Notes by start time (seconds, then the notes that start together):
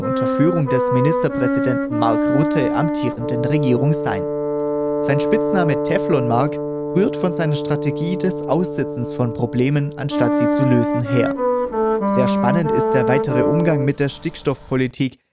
0.00 C4
0.65 B3
1.27 C#4
1.89 D4
3.17 D3
10.09 D4
11.03 C#4
11.35 B3
11.71 A3
11.99 G3
12.62 A3
13.26 D3